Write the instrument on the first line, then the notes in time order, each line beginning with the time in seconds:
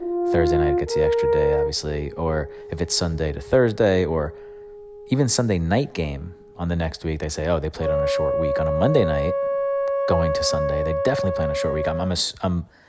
horn
0.00 F4
0.86 A#4
1.74 G#4
7.80 C#5